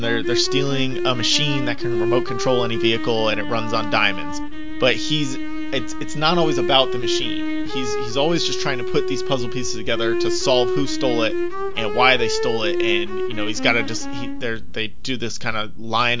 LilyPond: \new Staff \with { instrumentName = "viola" } { \time 4/4 \tempo 4 = 133 cis'8 f'8 fis'8 c'8 f'8 dis'8 d'4 | f'4 g'4 f'8 dis'8 d'4~ | d'2 dis'2~ | dis'2 f'4 fis'8 f'8 |
dis'4 gis'4 fis'2~ | fis'2 f'4 fis'4 | dis'4 f'8 g'8 gis'4 a'4 | f'4 fis'8 dis'8 c'8 cis'16 dis'16 cis'4 | }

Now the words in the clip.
They're they're stealing a machine that can remote control any vehicle and it runs on diamonds. But he's it's it's not always about the machine. He's he's always just trying to put these puzzle pieces together to solve who stole it and why they stole it. And you know he's got to just he they they do this kind of line